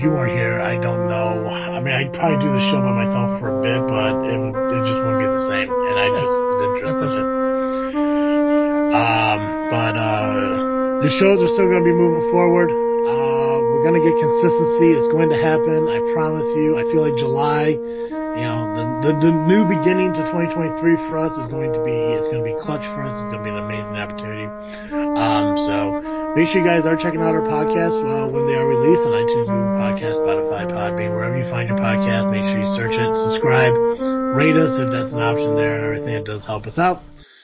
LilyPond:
\new Staff \with { instrumentName = "bassoon" } { \time 4/4 \tempo 4 = 53 f2 g4 c4 | c'4 b4 c'4 d'4 | dis'4 c'4 ais2~ | ais1 |
dis'2. dis4 | gis2 d'4 dis'4 | a4 ais4 g8 dis8 f4 | g4 a8 ais8 c'4 d4 | }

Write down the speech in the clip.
you weren't here, I don't know. I mean, I'd probably do the show by myself for a bit, but it would it just wouldn't be the same. And I Yeah. just was interested in it. Um, but uh, the shows are still going to be moving forward. Uh, we're going to get consistency. It's going to happen. I promise you. I feel like July, you know, the, the, the new beginning to 2023 for us is going to be, it's going to be clutch for us. It's going to be an amazing opportunity. Um, so make sure you guys are checking out our podcast, uh, when they are released on iTunes, Google Podcast, Spotify, Podbean, wherever you find your podcast. Make sure you search it, subscribe, rate us if that's an option there and everything. It does help us out.